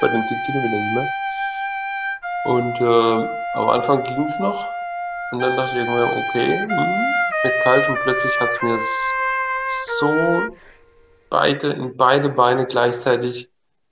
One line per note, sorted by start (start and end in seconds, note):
0.00 2.21 G5
2.21 5.39 F5
5.39 6.66 G5
6.68 7.31 F5
7.31 7.94 D#5
7.94 8.58 D5
8.59 9.87 C5
9.88 10.52 A#4